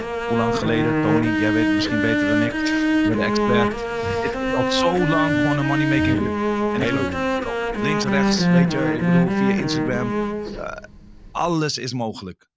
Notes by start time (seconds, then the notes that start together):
0.00 A#3
0.64 D#3
1.23 D#4
1.88 D4
2.51 D#4
3.14 G#3
3.71 A#3
4.33 C4
4.97 D4
5.59 D#4
6.17 G#3
6.84 C#4
7.12 C4
7.43 A#3
7.75 G#3
8.06 G3
8.38 F3
8.68 D#3
9.00 F3
9.27 G3
9.60 D#3
9.91 G#3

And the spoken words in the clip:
hoe lang geleden? Tony, jij weet het misschien beter dan ik. Je bent de expert. dit is al zo lang gewoon een money making business. En ik Heel lang, jongens. Links, rechts, weet je. Ik bedoel, via Instagram. eh, alles is mogelijk.